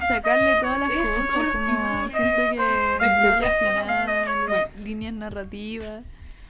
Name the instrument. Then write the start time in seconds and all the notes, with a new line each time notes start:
trumpet
0.00 F5
0.23 D#5
0.63 C#5
2.13 D#5
2.57 C5
2.99 F5
3.41 D#5
3.87 F5
4.06 D#5
4.26 C#5
4.47 D#5